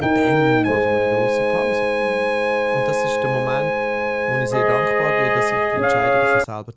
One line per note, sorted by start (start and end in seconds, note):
0.00 4.51 D#4
0.00 0.66 D#4
0.00 0.65 A#4
0.00 0.64 G5
0.64 5.76 G#3
0.64 5.81 C5
0.64 4.51 G#5
4.51 6.44 G#4
4.51 5.80 D#5
5.76 6.41 C#4
5.76 6.44 F5
5.83 6.44 C#5